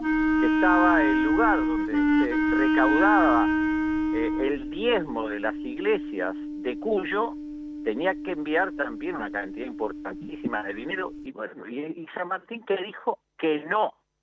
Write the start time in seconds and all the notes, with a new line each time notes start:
0.00 D#4
1.90 D4
2.28 D#4
4.51 D4